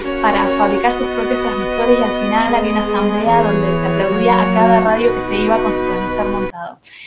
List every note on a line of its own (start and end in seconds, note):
0.00 0.82 A#3
0.00 0.83 C#4
0.00 2.43 F#4
0.00 0.85 C#5
0.82 2.44 B3
0.82 4.08 B3
0.82 3.26 D#5
2.46 3.25 G#3
2.46 4.06 G#4
3.25 4.06 E3
3.25 4.88 C#5
4.06 4.87 F#3
4.06 4.86 A#3
4.06 6.49 F#4
4.86 6.49 B2
4.86 6.48 D#4
4.86 6.50 B4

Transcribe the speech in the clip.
para fabricar sus propios transmisores y al final había una asamblea donde se aplaudía a cada radio que se iba con su transmisor montado.